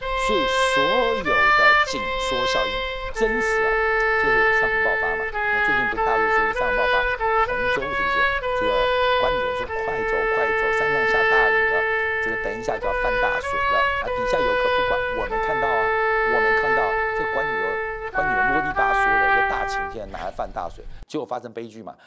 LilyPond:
\new Staff \with { instrumentName = "oboe" } { \time 4/4 \tempo 4 = 96 c''2 d''4 c''4~ | c''4 a'2.~ | a'8 gis'4 a'4 b'4 a'8 | b'8 cis''4 b'2 a'8~ |
a'1~ | a'8 b'4 cis''4 b'4.~ | b'8 a'2.~ a'8~ | a'4 fis'4 g'2 | }